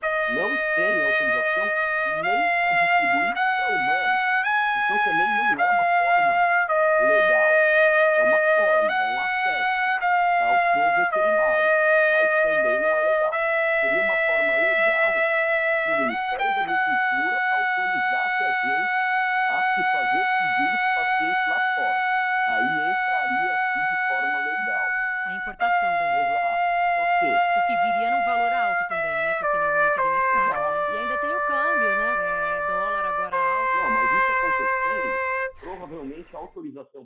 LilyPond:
\new Staff \with { instrumentName = "trumpet" } { \time 4/4 \tempo 4 = 54 dis''2 f''4 fis''4 | gis''4 f''4 dis''2 | fis''4 f''4 dis''2 | e''2~ e''8 fis''16 g''16 fis''4~ |
fis''1~ | fis''2. f''4~ | f''2 e''8 d''8 c''8 d''8~ | d''2 c''2 | }